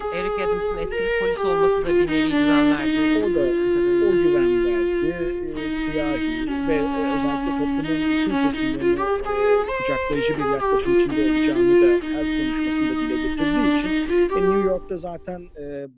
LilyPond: \new Staff \with { instrumentName = "viola" } { \time 4/4 \tempo 4 = 130 gis'2 ais'4 g'4 | f'8 dis'8 d'4 dis'4 f'4~ | f'1 | dis'2 cis'2~ |
cis'4 dis'4 cis'8 dis'8 f'8 g'8 | gis'4 c''4 ais'8 gis'8 g'8 f'8 | dis'4 f'4 dis'2~ | dis'4 d'4 dis'8 f'8 g'4 | }